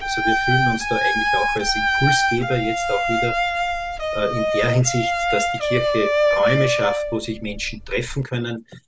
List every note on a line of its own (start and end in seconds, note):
0.00 0.80 G5
0.80 1.59 G#5
1.59 2.39 G5
2.41 3.99 F5
3.99 4.79 D#5
4.84 5.60 F5
5.60 7.20 D5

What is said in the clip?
Also wir fühlen uns da eigentlich auch als Impulsgeber jetzt auch wieder in der Hinsicht, dass die Kirche Räume schafft, wo sich Menschen treffen können,